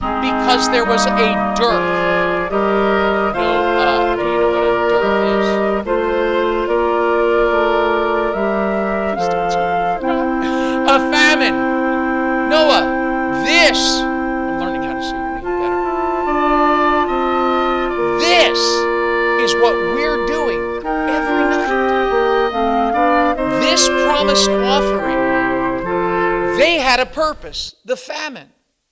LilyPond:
<<
  \new Staff \with { instrumentName = "flute" } { \time 4/4 \tempo 4 = 72 gis'4 dis''4 d''4 dis''4 | f''4 d''4 dis''4 c''4 | d''2 e''4 f''4 | g''1~ |
g''2~ g''8 a''4.~ | a''4. ais''2~ ais''8~ | ais''4 g''2 f''4 | dis''8 d''4. c''2 | }
  \new Staff \with { instrumentName = "oboe" } { \time 4/4 dis'2 gis'4 ais'4 | c''4 ais'2 c''4 | ais'2. c''4~ | c''1~ |
c''2.~ c''8 d''8~ | d''8 dis''4 d''2~ d''8~ | d''4 ais'4 dis''4. d''8 | c''4. b'8 g'4 a'4 | }
  \new Staff \with { instrumentName = "clarinet" } { \time 4/4 c'4 ais4 f'4 g'4 | f'2 g'4 f'4~ | f'2 g'4 a'4 | e'1~ |
e'2~ e'8 f'4.~ | f'1~ | f'4 dis'8 f'8 g'4 c'8 d'8 | dis'8 f'8 g'4 e'4 f'4 | }
  \new Staff \with { instrumentName = "bassoon" } { \time 4/4 gis4 g4 f4 g4 | a4 ais4 g4 a4 | ais4 a4 g4 f4 | c'1~ |
c'2~ c'8 f'8 e'8 d'8~ | d'8 c'4 ais2~ ais8~ | ais4 dis'8 d'8 c'8 ais8 a8 b8 | c'4 g4 c4 f4 | }
>>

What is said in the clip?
because there was a dearth. No, uh, do you know what a dearth is? What? Please don't tell me you forgot. a famine. Noah, this, I'm learning how to say your name better. This is what we're doing every night. This promised offering, they had a purpose the famine.